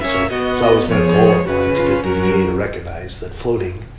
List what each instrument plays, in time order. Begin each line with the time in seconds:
0.00 cello A#3, viola C#4, violin C#5 E5
0.29 viola B3, cello B3, violin F#4 D#5
0.87 cello F3, violin G#4 C#5
1.17 viola G#3
1.44 cello C#3, viola C#4, violin F#4 B4
1.75 violin F4
2.03 cello F#3, violin F#4 A#4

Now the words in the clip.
So it's always been a goal of mine to get the VA to recognize that floating